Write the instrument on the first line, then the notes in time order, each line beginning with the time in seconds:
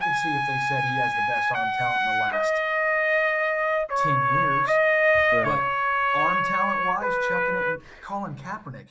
trumpet
0.00 G#5
1.54 F#5
2.32 D#5
3.89 C#5
4.67 D#5
5.44 C#5
7.01 B4